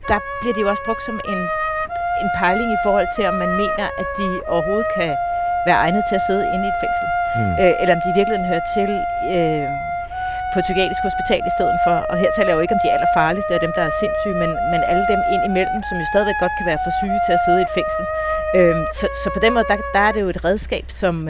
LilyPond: \new Staff \with { instrumentName = "flute" } { \time 4/4 \tempo 4 = 95 cis''2 dis''4 f''4~ | f''4 dis''4 cis''4 dis''4 | f''1~ | f''1 |
fis''2 f''4 dis''4 | f''4 dis''2 f''4~ | f''8 fis''8 gis''4. fis''8 f''4 | dis''2 cis''2 | }